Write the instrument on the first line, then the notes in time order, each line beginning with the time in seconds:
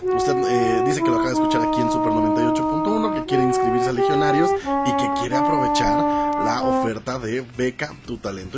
saxophone
0.00 F#4
0.96 E4
1.29 D#4
3.25 F#4
3.92 G4
4.60 C#4
5.27 D4
6.56 C4